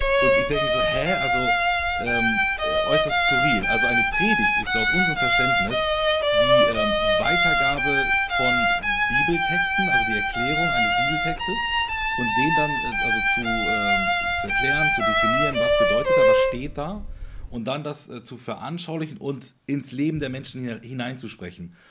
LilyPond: \new Staff \with { instrumentName = "violin" } { \time 4/4 \tempo 4 = 116 cis''4 dis''4 f''2 | g''4 dis''4 f''4 g''4 | gis''4 fis''4 f''4 dis''4 | d''4 dis''4 f''4 g''4 |
f''4 gis''4 g''2 | f''2 ais''4 a''4~ | a''4 g''4 f''2 | g''4 e''4 d''4 c''4 | }